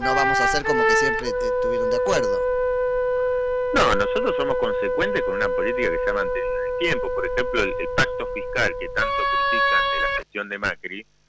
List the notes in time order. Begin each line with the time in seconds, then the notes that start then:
0.00 G4
0.63 A4
1.22 B4
8.99 C#5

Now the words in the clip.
No vamos a hacer como que siempre estuvieron de acuerdo. No, nosotros somos consecuentes con una política que se ha mantenido en el tiempo. Por ejemplo, el, pacto fiscal que tanto critican de la gestión de Macri,